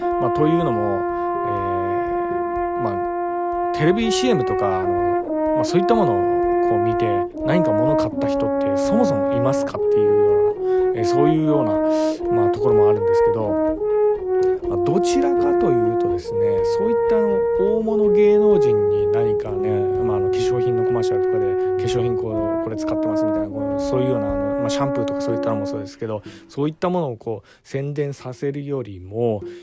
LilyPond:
\new Staff \with { instrumentName = "horn" } { \time 4/4 \tempo 4 = 74 f'1~ | f'4 fis'4 f'8 dis'8 f'4~ | f'4 dis'4 cis'2 | gis'4 fis'8 f'8 dis'4 f'8 gis'8 |
ais'8 dis'8 gis'8 fis'8 f'2 | ais'2 gis'2 | fis'2.~ fis'8 e'8 | dis'4 cis'2. | }